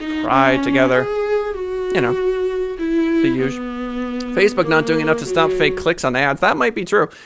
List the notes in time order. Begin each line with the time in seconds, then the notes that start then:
0.00 D#4
0.29 C#4
0.93 G#4
1.54 F#4
2.78 E4
3.38 B3
4.64 A#3
5.24 F#3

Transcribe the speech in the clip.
cry together? You know, the use. Facebook not doing enough to stop fake clicks on ads. That might be true.